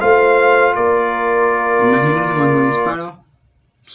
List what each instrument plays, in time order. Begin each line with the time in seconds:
0.00 tuba A3, trombone F4, horn C5, trumpet F5
0.75 tuba A#3, horn A#4, trumpet D5